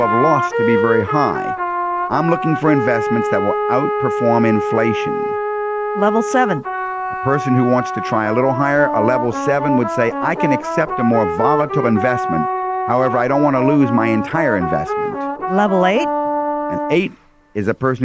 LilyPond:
\new Staff \with { instrumentName = "trombone" } { \time 4/4 \tempo 4 = 113 f'4 ais'4 gis'8 fis'8 f'4 | fis'4 gis'2.~ | gis'1~ | gis'8 fis'2. e'8~ |
e'8 d'4 cis'8 d'8 e'8 cis'8 d'8 | e'8 fis'8 gis'8 a'8 g'8 fis'4.~ | fis'4 e'8 dis'8 cis'4 dis'8 fis'8 | gis'8 cis'8 fis'8 e'8 d'2 | }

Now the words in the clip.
of loss to be very high. I'm looking for investments that will outperform inflation. Level seven. A person who wants to try a little higher, a level seven, would say, I can accept a more volatile investment. However, I don't want to lose my entire investment. Level eight. An eight is a person